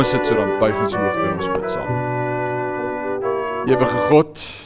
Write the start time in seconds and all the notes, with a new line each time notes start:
0.00 B3 D4 F#4 B4
0.24 A3
0.44 G3 G4
0.67 E4 C#5
0.91 F#3 F#4 B4 D5
1.13 E3 G4 C#5
1.36 F#3 C#4 A#4 C#5
1.61 E4 B4
1.83 B2 D4 F#4
2.77 B3
3.00 G4
3.21 A#3 E4 C#5
3.48 F#4
3.69 B3 D4 D5
3.93 B4